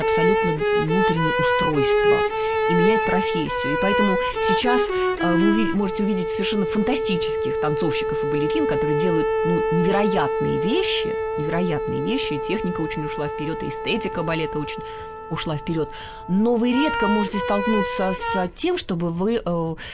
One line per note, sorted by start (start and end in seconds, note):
0.00 0.57 A4
0.58 0.87 G#4
0.88 1.15 A4
1.15 1.73 B4
1.73 2.29 G#4
2.29 3.45 A4
3.46 4.33 B4
4.33 4.62 A4
4.63 4.88 G#4
4.88 5.17 F#4
5.18 5.76 E4
5.77 16.70 A4
16.70 17.28 A#4
17.32 18.18 B4
18.19 18.48 A#4